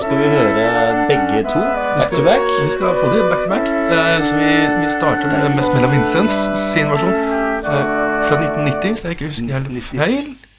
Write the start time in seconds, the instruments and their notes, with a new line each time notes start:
0.00 bassoon C#4, clarinet E4, oboe A4, flute E5
0.72 clarinet D4, bassoon D4, flute F#5
1.08 clarinet C#4
1.41 bassoon G#3, clarinet B3, oboe B4, flute E5
1.74 flute D5
2.09 bassoon A#3, clarinet F#4, flute C#5, oboe C#5
2.78 bassoon B3, oboe B4, flute D5
3.48 bassoon C#4, clarinet E4, oboe A4, flute E5
4.15 clarinet D4, bassoon D4, flute F#5
5.18 bassoon C#4
5.57 bassoon B3, oboe B4
5.89 bassoon A3
6.23 bassoon G3, flute E5
6.92 bassoon A3, clarinet C#4, oboe A4
7.29 oboe G4
7.61 bassoon D3, clarinet A3, oboe F#4, flute D5